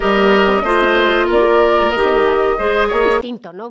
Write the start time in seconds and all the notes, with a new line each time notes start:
0.00 G3 G4 A#4 D#5
0.62 A3 F4 C5
1.26 A#3 A#4 D5
1.90 D#3 G4 D#5
2.58 G#3 G#4 C5
2.87 A#3 C#5